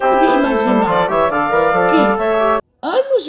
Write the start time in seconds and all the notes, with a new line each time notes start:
0.00 C4 E4 G4 C5
0.25 B3
0.42 A3 A4
0.65 G3
0.86 F3 F4 D5
1.07 E3 G4 C#5 E5
1.29 D3 A4 D5 F5
1.50 E3 A#4
1.72 F3 A4
1.95 G3
2.18 A3 C#5 E5
2.39 G4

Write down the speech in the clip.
podia imaginar que anos